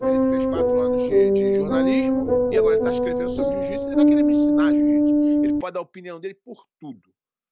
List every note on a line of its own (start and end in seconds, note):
0.01 0.57 C4
0.57 1.10 B3
1.10 1.66 G3
1.68 2.25 C4
2.27 2.52 B3
2.52 2.80 A3
2.80 3.36 B3
3.37 3.93 C#4
3.93 5.61 D4